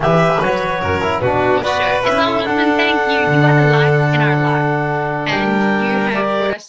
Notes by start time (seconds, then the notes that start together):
0.00 E3 G4 B4 E5
0.41 F#3 F#4 C#5
0.80 F#2 A#4
1.01 E4
1.19 B2 D4 F#4 B4
1.62 B3 F#4 B4 D5
2.04 C#4 E4 E5
2.25 A4
2.43 D4 F#5
3.26 D3
5.30 G3 A#4 G5
6.13 G4 D5